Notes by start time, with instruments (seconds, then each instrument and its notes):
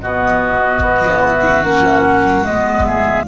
0.00 bassoon B2, clarinet B3, oboe F#4, flute D#5
0.81 bassoon B3
1.23 flute E5
1.63 bassoon A#3, clarinet C#4, flute F#5
2.44 bassoon G#3, clarinet B3, flute D#5
2.84 oboe G#4, flute E5